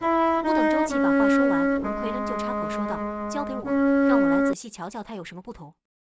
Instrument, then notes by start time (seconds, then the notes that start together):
bassoon
0.01 E4
0.43 D#4
0.89 C#4
1.83 G#3
3.63 C#4